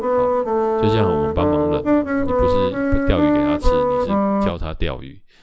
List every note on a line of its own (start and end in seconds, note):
0.00 0.44 B3
0.44 1.33 A3
1.35 1.80 D3
1.84 2.04 D4
2.04 2.26 C#4
2.26 2.70 B3
2.70 3.14 C#4
3.15 3.60 D4
3.61 4.06 B3
4.06 4.51 G3